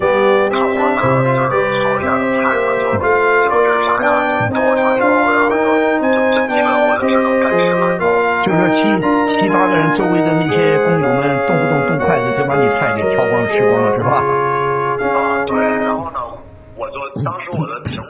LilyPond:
<<
  \new Staff \with { instrumentName = "trumpet" } { \time 4/4 \tempo 4 = 120 d''4 e''2 d''4 | e''2 f''4 d''4 | g''4 gis''8 g''8 f''4 g''4 | gis''4 g''4 dis''2 |
f''4 g''4 ais''4 gis''4 | fis''2 f''2 | fis''4 f''4 dis''2 | cis''2 f''4 dis''4 | }
  \new Staff \with { instrumentName = "horn" } { \time 4/4 g'2 c''4 b'4 | c''2. ais'4 | d''4 c''4. ais'4. | c''4 d''4 c''2 |
ais'1~ | ais'4 c''4 cis''2~ | cis''2. c''4 | gis'1 | }
  \new Staff \with { instrumentName = "trombone" } { \time 4/4 b4 c'8 d'8 e'8 f'8 g'4~ | g'2 f'2 | d'4 dis'4 f'4 dis'4~ | dis'4 d'4 g'4 gis'8 g'8 |
f'4 dis'4 f'8 dis'8 f'4 | dis'4 gis'2. | fis'4 gis'4 ais'4 gis'8 fis'8 | f'2 cis'4 dis'4 | }
  \new Staff \with { instrumentName = "tuba" } { \time 4/4 g4 c'4 c4 g4 | c'4 ais4 a4 ais4 | b4 c'4 d'4 dis'4 | c'4 b4 c'4 f4 |
ais4 dis'4 d'2 | dis'4 gis4 cis'4 b4 | ais4 gis4 fis4 gis4 | cis2 cis'4 c'4 | }
>>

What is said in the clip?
看我打就是好一点的菜嘛，就就说这是啥呀，就给我尝一口，然后就就就基本我就只能干吃馒头。就是说七七八个人周围的那些工友们动不动动筷子就把你菜给挑光吃光了是吧？啊，对，然后呢，我就当时我就挺